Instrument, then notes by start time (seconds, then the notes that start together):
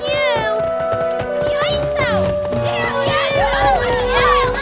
horn
0.00 D5
0.40 E5
1.26 D5
2.90 C#5
3.74 B4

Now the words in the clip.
you. The ice house.